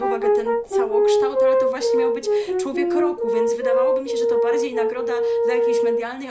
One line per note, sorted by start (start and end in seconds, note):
0.00 0.21 G4
0.21 0.43 G#4
0.44 0.67 A#4
0.71 0.89 G4
0.89 1.33 G#4
1.33 1.78 C5
1.80 2.23 A#4
2.23 2.45 G#4
2.47 2.70 F#4
2.73 3.17 F4
3.17 3.60 A#4
3.60 4.05 C5
4.06 4.72 A#4
4.72 4.94 A4
4.95 6.08 A#4